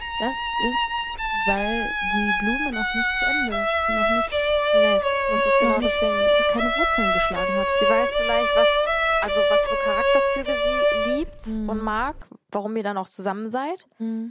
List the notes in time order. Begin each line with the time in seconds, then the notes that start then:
0.00 A#5
1.18 A5
1.56 G#5
2.72 F#5
3.51 E5
4.31 D5
5.02 C#5
5.81 D5
6.57 E5
7.34 C#5
8.11 D5
8.86 E5
9.27 D5
9.65 C#5
10.45 D5